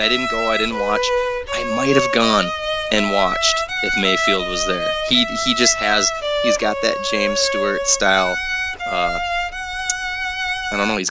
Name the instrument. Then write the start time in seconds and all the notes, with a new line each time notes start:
violin
0.00 E5
0.70 B4
1.47 C#5
2.19 D#5
2.96 E5
3.68 F#5
4.04 E5
4.37 D#5
5.13 E5
6.21 D5
6.59 C#5
8.02 F#5
8.79 F5
9.51 F#5